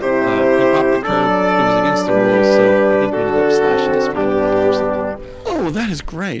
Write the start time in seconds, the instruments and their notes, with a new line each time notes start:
0.00 bassoon C3, horn E4, trumpet G4, violin C5
1.02 bassoon F#3, horn D4, trumpet A4, violin D5
2.07 bassoon G3, trumpet G4, violin B4
3.11 bassoon D3, trumpet F#4, violin A4
3.62 horn C4
4.14 bassoon G2, horn B3, trumpet D4, violin G4